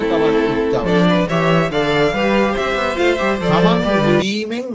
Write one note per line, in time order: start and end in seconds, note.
0.00 0.83 A3
0.00 0.83 C4
0.00 0.84 E4
0.00 0.85 A4
0.83 1.25 F3
0.83 1.28 D4
0.83 1.06 A4
0.83 1.27 D5
1.09 1.28 B4
1.28 1.70 E3
1.28 1.72 G4
1.28 1.70 C#5
1.28 1.71 E5
1.70 2.12 D3
1.70 2.15 A4
1.70 2.13 D5
1.70 2.56 F5
2.12 2.54 G3
2.12 2.95 G4
2.12 2.52 B4
2.52 2.74 C4
2.52 3.79 C5
2.52 2.97 E5
2.74 2.96 B3
2.95 3.19 A3
2.95 3.17 F4
2.95 3.15 F5
3.15 3.40 G3
3.15 3.39 G4
3.15 3.36 E5
3.40 3.82 F3
3.40 3.83 A4
3.40 4.22 D5
3.84 4.22 G3
3.84 4.05 G4
3.84 4.22 B4
4.05 4.22 F4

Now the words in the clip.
තවත් උච්ච අවස්ථාවක්. තමන් නොදීමෙන්